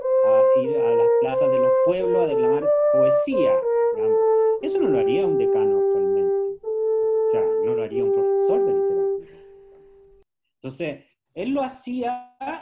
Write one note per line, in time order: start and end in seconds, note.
0.00 0.64 C5
0.64 1.29 A#4
1.29 1.95 C5
1.99 2.28 A#4
2.28 2.61 A4
2.61 3.27 D5
3.30 3.62 C5
3.62 3.94 A#4
3.94 4.60 A4
4.61 6.59 G4
6.63 7.90 A4
7.90 9.22 G4